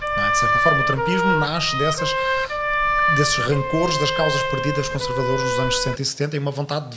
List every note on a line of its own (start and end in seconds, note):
0.00 0.96 D5
0.96 1.46 A#4
1.53 1.97 D#5
1.97 2.47 C5
2.49 3.49 D5
3.50 4.99 C5
4.99 5.96 B4